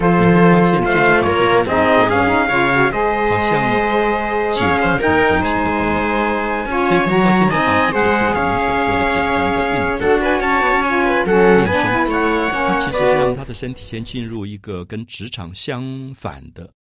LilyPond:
<<
  \new Staff \with { instrumentName = "trumpet" } { \time 4/4 \tempo 4 = 144 c''2 f''4 cis''4 | dis''4 f''2 dis''4~ | dis''2. f''4 | g''4 gis''2.~ |
gis''4 ais''4 gis''4 fis''4 | f''1 | fis''8 gis''8 a''4 gis''4 fis''4 | gis''4 fis''2 d''4 | }
  \new Staff \with { instrumentName = "viola" } { \time 4/4 a'2 c''4 ais'4 | gis'2 cis''4 c''4~ | c''2. cis''8 c''8 | ais'4 c''2. |
cis''2 dis''4 c''4 | cis''1 | a'8 b'8 cis''4. b'8 a'4 | b'4 cis''2 b'4 | }
  \new Staff \with { instrumentName = "saxophone" } { \time 4/4 f'1 | dis'4 cis'8 dis'8 f'8 fis'8 gis'4~ | gis'1 | dis'1 |
f'4 fis'4 dis'4 gis'4~ | gis'1 | fis'2 f'4 cis'4 | d'8 e'4. cis'4 fis'4 | }
  \new Staff \with { instrumentName = "cello" } { \time 4/4 f2 a4 ais4 | c'4 cis'4 cis4 gis4~ | gis2. cis'4 | dis'4 gis2. |
cis'4 fis4 c'4 gis4 | cis'1 | d'4 cis'8 b16 cis'4~ cis'16 fis4 | b4 a4 ais4 b4 | }
>>